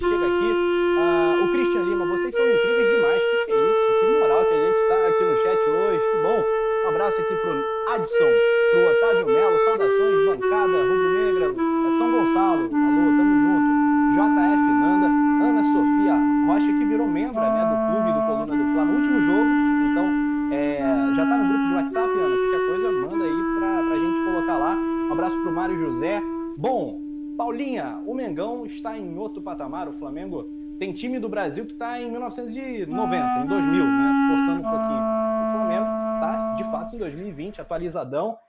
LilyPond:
\new Staff \with { instrumentName = "clarinet" } { \time 4/4 \tempo 4 = 52 f'2 ais'4 a'4~ | a'2. ais'4 | a'8 g'8 fis'4 e'4 d'4~ | d'2. a4 |
d'2 cis'4 fis'4 | e'2. d'4~ | d'1~ | d'8 b8 cis'4 a2 | }